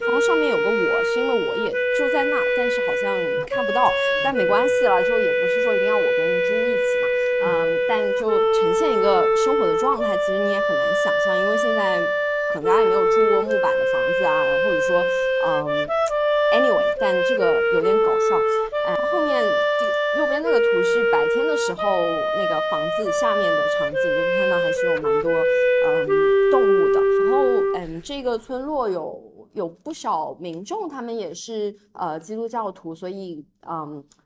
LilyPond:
\new Staff \with { instrumentName = "clarinet" } { \time 4/4 \tempo 4 = 69 ais'2 b'2 | cis''4 b'2.~ | b'4. a'2 d''8~ | d''2~ d''8 a'4 c''8~ |
c''2 d''16 e''16 d''4 c''8 | ais'8 a'4 d''2 ais'8~ | ais'4 dis''4. d''4 c''8~ | c''8 b'16 a'16 b'4 g'2 | }